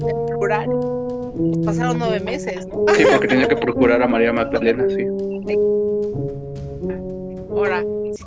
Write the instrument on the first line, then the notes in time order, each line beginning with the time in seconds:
tuba
0.00 A#3
0.64 B3
1.35 E3
2.03 F#3
2.74 G#3
3.39 A#3
3.75 C4
4.09 C#4
4.76 G3
5.45 G#3
6.14 C#3
6.81 F#3
7.49 G#3